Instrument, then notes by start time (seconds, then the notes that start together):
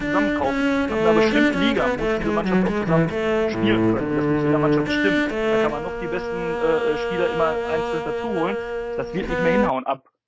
cello
0.00 D4
0.44 C#4
0.88 A3
1.32 D4
1.53 C#4
1.77 B3
1.98 A3
2.22 G#3
2.44 F#3
2.67 G#3
2.87 E3
3.10 A3
3.52 A2
3.99 D3
4.86 D4
5.30 A3
5.69 A#3
9.28 B3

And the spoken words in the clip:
zusammenkaufen, ab einer bestimmten Liga muss diese Mannschaft auch zusammen spielen können und das muss in der Mannschaft stimmen. Da kann man noch die besten äh, äh Spieler immer einzeln dazu holen. Das wird nicht mehr hinhauen ab,